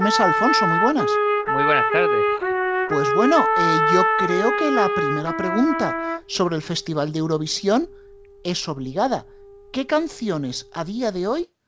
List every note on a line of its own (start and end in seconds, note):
0.00 0.95 A4
0.97 1.45 G#4
1.46 1.90 A4
1.90 2.38 G#4
2.41 2.89 F#4
2.89 3.35 G#4
3.35 4.28 A4
4.28 5.23 G#4
5.26 6.20 E4
6.20 11.43 G4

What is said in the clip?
mesa Alfonso. Muy buenas. Muy buenas tardes. Pues bueno, eh, yo creo que la primera pregunta sobre el Festival de Eurovisión es obligada. ¿Qué canciones a día de hoy